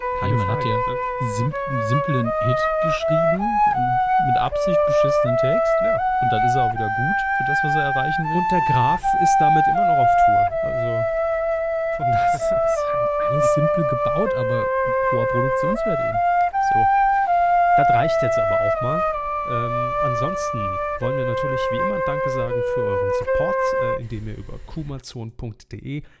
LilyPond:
\new Staff \with { instrumentName = "flute" } { \time 4/4 \tempo 4 = 80 b'2 cis''4 dis''4 | e''8 gis''8 fis''4 d''4 e''4 | fis''4 g''2 a''4 | g''4 f''4 e''2 |
f''8 e''8 d''2 c''4~ | c''4 e''8 f''8 g''4 f''4 | e''4 dis''8 d''2~ d''8 | c''2 b'4 c''4 | }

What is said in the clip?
Keine Nee, man Frage. hat ja ne? sim einen simplen Hit geschrieben, mit Absicht beschissenen Text. ja. Und dann ist er auch wieder gut für das, was er erreichen will. Und der Graf ist damit immer noch auf Tour. Also von das ist halt alles simpel gebaut, aber hoher Produktionswert eben. So. Das reicht jetzt aber auch mal. Ähm, ansonsten wollen wir natürlich wie immer Danke sagen für euren Support, äh, indem ihr über kumazon.de